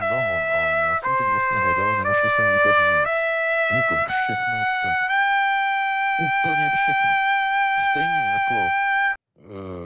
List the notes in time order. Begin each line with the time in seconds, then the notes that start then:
0.00 E5
1.03 C5
2.04 D5
3.05 E5
4.08 F#5
5.08 G5